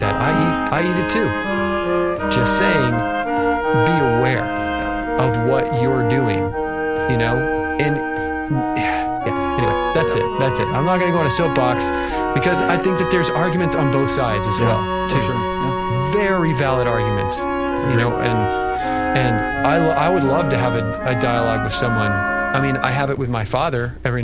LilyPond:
<<
  \new Staff \with { instrumentName = "flute" } { \time 4/4 \tempo 4 = 83 gis'4 c''4 d''4 dis''4 | f''4 g''4 f''2~ | f''4 g''2~ g''8. fis''16~ | fis''8. gis''4 ais''2 gis''16~ |
gis''8. fis''4 gis''2 ais''16~ | ais''2. gis''4~ | gis''4 fis''2 f''4 | dis''2 cis''2 | }
  \new Staff \with { instrumentName = "oboe" } { \time 4/4 dis'4 gis'2 ais'4 | c''8 ais'4. c''4 ais'4~ | ais'1~ | ais'8. cis''4. b'8 cis''4~ cis''16~ |
cis''16 b'8 ais'4 dis''4 cis''4~ cis''16~ | cis''2. dis''4 | cis''8 b'8 ais'4 gis'2 | ais'4 gis'8 fis'8 f'2 | }
  \new Staff \with { instrumentName = "clarinet" } { \time 4/4 c'4 dis'4 f'4 dis'4~ | dis'8 d'8 dis'2. | d'4 dis'2.~ | dis'8. f'4 fis'2 f'16~ |
f'8. fis'2 f'4 fis'16~ | fis'1 | f'4 fis'4 dis'4 cis'4~ | cis'4 c'4 gis2 | }
  \new Staff \with { instrumentName = "bassoon" } { \time 4/4 gis,4 gis4 g8 f8 g4 | gis8 ais8 dis4 gis4 ais4~ | ais4 dis2~ dis8. dis'16~ | dis'8. cis'8 b8 ais8 gis8 fis4 cis'16~ |
cis'8. dis'8 cis'8 b4 cis'4 fis16~ | fis2. b4 | cis'4 dis'4 c'4 cis'4 | fis4 gis4 cis2 | }
>>